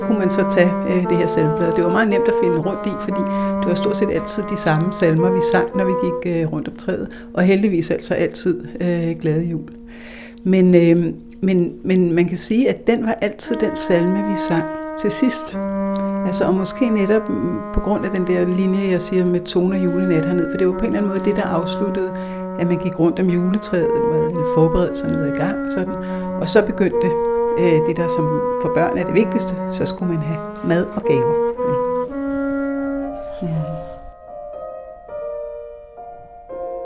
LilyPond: \new Staff \with { instrumentName = "bassoon" } { \time 4/4 \tempo 4 = 58 g4 a4 ais8 gis8 g4 | gis4 ais8 b8 ais2~ | ais1~ | ais4 dis'2 g4 |
gis2. cis'4 | fis2~ fis8 gis8 ais8 b8 | cis'4 fis4 ais4 b4 | fis4 gis4 ais8 b8 cis'4 | }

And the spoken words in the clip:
kunne man så tage øh, det her salmeblad. Det var meget nemt at finde rundt i, fordi det var stort set altid de samme salmer, vi sang, når vi gik øh, rundt om træet. Og heldigvis altså altid øh, glade jul. Men, øh, men, men man kan sige, at den var altid den salme, vi sang til sidst. Altså, og måske netop mm, på grund af den der linje, jeg siger med toner julenat hernede, for det var på en eller anden måde det, der afsluttede at man gik rundt om juletræet, eller forberedelserne været i gang, sådan. og så begyndte øh, det, der som for børn er det vigtigste, så skulle man have mad og gaver. Ikke? Mm.